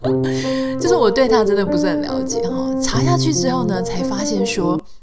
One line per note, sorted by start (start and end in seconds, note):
0.03 0.43 C3
0.43 0.84 C4
0.85 1.26 A#3
1.26 1.43 A3
1.43 1.64 G3
1.66 2.08 D4
2.08 2.29 C4
2.32 2.48 A#3
2.48 2.90 C4
2.93 3.34 C3
3.34 3.74 F3
3.74 3.95 A#3
3.98 4.18 C4
4.18 4.35 D4
4.35 4.56 A#3
4.58 4.79 D#3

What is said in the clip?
就是我对他真的不是很了解哈。查下去之后呢，才发现说，